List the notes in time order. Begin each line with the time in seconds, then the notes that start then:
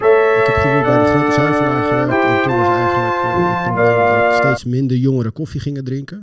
0.00 A3 A4 C#5 E5
0.83 D4 D5 F#5
2.07 E4 G4 C5 G5
2.48 F4 A5
3.35 F3
3.75 A#3 D5 F5